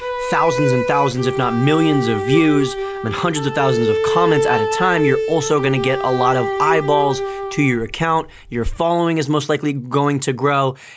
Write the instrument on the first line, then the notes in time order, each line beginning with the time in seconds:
violin
0.00 B4
1.16 G4
3.33 A4
5.56 G4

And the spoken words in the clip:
thousands and thousands, if not millions of views and hundreds of thousands of comments at a time, you're also going to get a lot of eyeballs to your account. Your following is most likely going to grow.